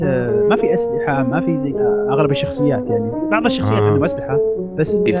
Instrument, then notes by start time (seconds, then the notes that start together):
tuba
0.01 F#3
0.26 G#3
0.58 A#3
1.11 C4
1.73 G#3
2.29 C#4
2.56 B3
2.88 A#3
3.12 D#4
3.43 C4
3.73 G#3
4.02 C#4
4.29 A3
4.56 F#3
4.86 G#3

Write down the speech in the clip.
آه، ما في أسلحة ما في زي آه، أغلب الشخصيات يعني. بعض الشخصيات آه. عندهم أسلحة. بس في إن